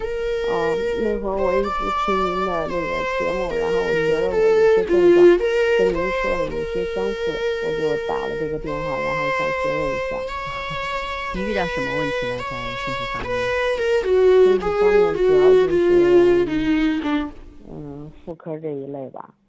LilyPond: \new Staff \with { instrumentName = "viola" } { \time 4/4 \tempo 4 = 111 ais'2~ ais'8 c''8 d''4~ | d''4 c''4. ais'4. | a'4 f'4 ais'4 c''4 | ais'1 |
c''2. cis''4~ | cis''4 b'2 cis''4~ | cis''8 b'4 ais'8 fis'4 gis'4 | fis'4 f'4. dis'4 d'8 | }